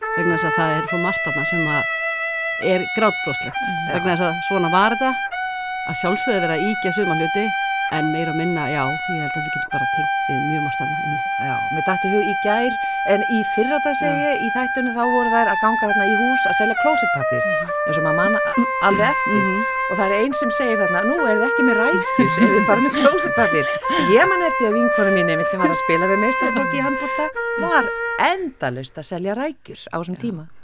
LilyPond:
\new Staff \with { instrumentName = "trumpet" } { \time 4/4 \tempo 4 = 68 a'4 e''2 fis''4 | g''2 fis''2 | g''4 fis''2 g''4~ | g''1~ |
g''4 a''4 g''4 f''8 dis''8 | d''4 c''2 d''4 | ais'4 c''4 d''4 c''4 | d''4 c''2 ais'4 | }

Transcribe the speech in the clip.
vegna þess að það er svo margt þarna sem að er grátbróslegt Mhm. vegna þess að svona var þetta að sjálfsögðu verið að íkja suma hluti en meira minna, já, ég held að við getum bara tengt við mjög margt þarna inni. Já, mér dættu hug í gær, en í fyrra dag segi ég, í þættunum þá voru þær að ganga þarna í hús að selja klósettpapir, eins og maður manna alveg eftir. Og það er einn sem segir þarna, nú er þið ekki með rækjur, er þið bara með klósettpapir. Og ég man eftir að vinkona mín einmitt sem var að spila með meistarflokki í handbólta, var endalust að selja rækjur á þessum tíma.